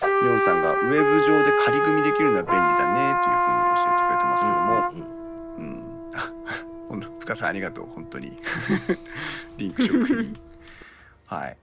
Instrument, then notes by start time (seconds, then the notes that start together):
trombone
0.02 G4
0.96 G#4
2.48 F4
4.91 E4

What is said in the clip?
ニョンさんがウェブ上で仮組みできるのは便利だねというふうに教えてくれてますけども、うんうんうん、あ深さんありがとう本当に。リンク職人はい。